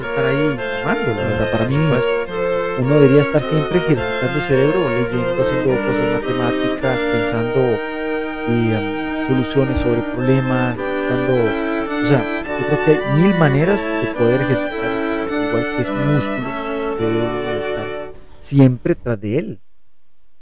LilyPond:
<<
  \new Staff \with { instrumentName = "violin" } { \time 4/4 \tempo 4 = 106 cis''4 f''4. dis''8 cis''4 | c''4 cis''4 dis''4 f''4 | cis''4 c''4 ais'4 dis''4 | f''4 g''2.~ |
g''2 a''4 g''4~ | g''4 fis''8 g''8 a''4 b''4 | a''4 g''2 fis''4 | e''2 d''2 | }
  \new Staff \with { instrumentName = "clarinet" } { \time 4/4 ais'4 c''8 ais'8 c''4 ais'4 | a'4 ais'4 a'8 ais'8 c''4~ | c''8 ais'4 a'8 ais'8 a'8 g'4 | ais'1~ |
ais'2 c''4 g'4 | a'2 d''2 | cis''4 d''4 a'2 | b'4 a'2. | }
  \new Staff \with { instrumentName = "cello" } { \time 4/4 f'1~ | f'2 fis'4 f'4~ | f'4. dis'8 d'4 dis'4 | d'4 dis'2.~ |
dis'2. d'4 | e'4 d'8 e'8 fis'4 g'8 fis'8 | e'4 d'4 e'4 d'4~ | d'4 cis'4 fis'2 | }
  \new Staff \with { instrumentName = "bassoon" } { \time 4/4 ais4 a2 ais4 | f4 ais8 cis'8 c'8 ais8 a8 f8 | ais4 f4 g4 c'4 | ais4 dis2. |
dis'4 d'4 c'4 b4 | cis'4 d'4 d4 g4 | a4 b4 cis'4 d'4 | g4 a4 d2 | }
>>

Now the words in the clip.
estar ahí mamando, la verdad. Para por mí, supuesto, por supuesto. uno debería estar siempre ejercitando el cerebro, leyendo, haciendo cosas matemáticas, pensando y, em, soluciones sobre problemas, buscando, o sea, yo creo que hay mil maneras de poder ejercitar el cerebro, igual que es un músculo que debe uno de estar siempre tras de él.